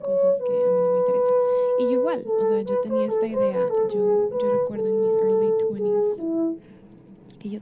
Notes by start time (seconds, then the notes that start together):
0.00 C#5
0.39 B4
2.24 A4
2.65 B4
2.89 C5
3.08 A4
3.32 C5
3.52 B4
3.69 A4
3.89 G#4
4.30 B4
4.74 A4
5.76 G#4
6.18 E4